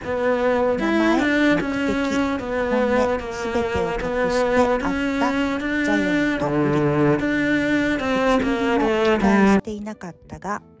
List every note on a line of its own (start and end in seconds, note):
0.04 0.79 B3
0.79 1.18 E4
1.18 1.58 D4
1.60 2.39 C#4
2.39 3.19 B3
3.19 3.99 A#3
4.00 4.80 B3
4.80 5.60 C#4
5.60 6.40 D4
6.41 7.19 D3
7.19 7.99 D4
7.99 8.39 C4
8.43 8.80 A#3
8.80 9.20 A3
9.21 9.60 G3